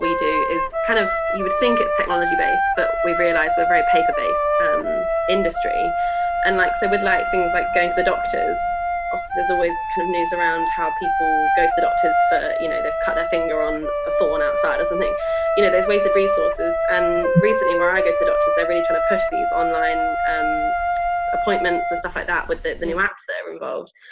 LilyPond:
\new Staff \with { instrumentName = "flute" } { \time 4/4 \tempo 4 = 87 c''4 e''4 d''4 g''4 | e''4 f''4 d''4 e''4 | f''1~ | f''4. g''8 a''2 |
g''4 f''4 e''2 | d''2 e''4 d''4 | e''4 c''4 d''4 e''4 | f''1 | }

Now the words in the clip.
we do is kind of you would think it's technology based, but we've realised we're very paper based um, industry, and like so with like things like going to the doctors. Obviously, there's always kind of news around how people go to the doctors for, you know, they've cut their finger on a thorn outside or something. You know, there's wasted resources. And recently, where I go to the doctors, they're really trying to push these online um, appointments and stuff like that with the, the new mm. apps that are involved.